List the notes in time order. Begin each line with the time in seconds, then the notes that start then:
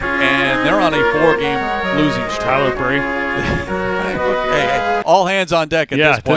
0.00 C#4 F4 G#4 C#5
0.43 C4 D#4 D#5
0.90 A#3 F4 A#4 C#5
1.15 C5
1.37 A#4 C#5 F#5
1.60 G#3
1.82 F#3 D#5
2.26 G#3 G#4 C5
2.54 F#4
2.74 C#3 F4 G#4 C#5
3.66 F#3 F#4 A#4
4.12 B3 B4 D#5
4.56 G#3 G#4 F5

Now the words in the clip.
and they're on a four-game losing streak. Tyler Bray. hey, okay, hey, hey, all hands on deck at yeah, this point.